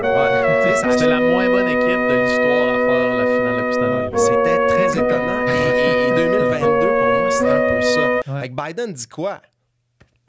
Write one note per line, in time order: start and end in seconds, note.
0.00 0.83 A#3
0.00 8.22 F#4
0.00 0.82 C#5
0.00 0.42 F#5
0.42 0.82 E5
0.82 4.11 B3
0.82 4.14 B4
0.82 4.11 D#5
4.12 4.94 A#3
4.12 4.95 C#5
4.12 4.94 C#5
4.94 6.58 B3
4.94 6.58 B4
4.94 6.60 D#5
6.58 7.38 A#3
6.58 7.42 C#5
6.58 7.82 C#5
7.38 8.20 B3
7.38 8.22 D#5
7.82 8.22 B4